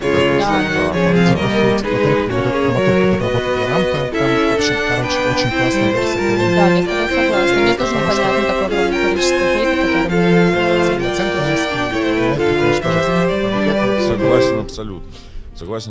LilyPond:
<<
  \new Staff \with { instrumentName = "violin" } { \time 4/4 \tempo 4 = 131 cis''4 fis''4 cis''8 f''8 dis''4 | b'4 cis''2 dis''4~ | dis''4 e''4 fis''4 g''4~ | g''4 a''2 g''4 |
f''4 e''2 f''8 g''8 | gis''4 g''4 f''2 | g''2. f''4 | e''4 d''2 c''4 | }
  \new Staff \with { instrumentName = "violin" } { \time 4/4 f'4 dis'8 fis'8 gis'4 ais'4 | gis'4 fis'8 gis'8 ais'4 b'4~ | b'4 a'2 b'4 | c''4. ais'8 c''4 d''8 c''8~ |
c''8 ais'8 c''2 gis'8 ais'8 | c''4. ais'8 a'4 c''4 | d''2 cis''16 c''16 b'8 a'8 b'8 | c''4. b'16 a'16 b'4 g'4 | }
  \new Staff \with { instrumentName = "viola" } { \time 4/4 gis4 dis'4 cis'8 c'8 ais4 | dis'4 cis'4 fis'2~ | fis'4 e'4 d'2 | e'4 f'2~ f'8 e'8 |
f'4 g'2 f'4~ | f'4 e'4 f'2~ | f'4 e'8 d'8 e'4 f'4 | g'4. d'8 g'8 f'8 e'4 | }
  \new Staff \with { instrumentName = "cello" } { \time 4/4 cis4 dis4 f4 g4 | gis4 ais4 fis4 b4~ | b4 cis'4 d'4 b4 | c'8 g8 a8 g8 f4 ais8 c'8 |
cis'4 c'2 cis'4 | c'2 f4 a4 | ais2 a4 d4 | e8 f8 g2 c4 | }
>>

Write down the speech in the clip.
какая дико, красота да. там, дико да. хейтит. Во-первых, вот этот драматург, который работал для Рамта, там, в общем, короче, очень классная версия Каренина. Да, я с тобой согласна. Я Мне тоже к тому, непонятно такое огромное количество хейта, которое было в и оценки сторону. низкие, и Найтли, конечно, божественно. Но не к этому. Согласен абсолютно. Согласен